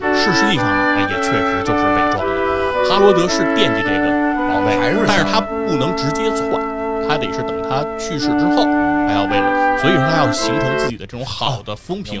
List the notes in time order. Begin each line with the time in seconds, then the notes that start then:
0.00 D4 F#4 A4 F#5
0.24 C#4 E4
0.52 B3 D4 D5 G5
1.08 C#4 A4 E5
1.64 D4 D5 F#5
2.17 E4 G4 B4 E5
2.72 B3 F#4 D5
3.26 C#4 E4 A4 E5
3.81 D4 F#5
4.35 B3 B4
4.91 G3 E5
5.45 A3 C#4 A4
8.16 D4 F#5
9.26 B3 G4 G5
9.79 C4 E5
10.09 D4
10.36 A3 E4 C5
10.67 F#4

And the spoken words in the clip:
是实际上呢，哎，也确实就是伪装的。哈罗德是惦记这个王位，哦还是但是他不能直接篡，他得是等他去世之后，他要为了，所以说他要形成自己的这种好的风评。